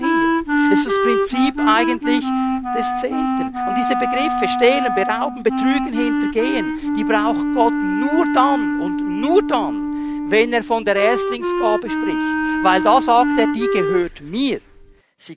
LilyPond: \new Staff \with { instrumentName = "clarinet" } { \time 4/4 \tempo 4 = 137 e'4 d'4 g'4 c'8 d'8 | e'8 d'8 c'4 b4 c'4 | b1~ | b8 c'4 d'4 dis'4 d'8~ |
d'1~ | d'1~ | d'4 g'4 f'4 dis'4~ | dis'2 d'4 g'4 | }